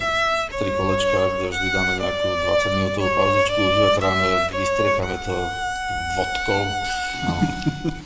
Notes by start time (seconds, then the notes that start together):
0.00 E5
0.51 C#5
1.51 F#5
1.99 D5
2.99 C#5
3.48 D5
4.00 E5
4.52 C#5
5.02 F#5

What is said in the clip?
tri kolečka, kde vždy dáme nejakú 20 minútovú pauzičku, vyvetráme, vystriekame to vodkou no.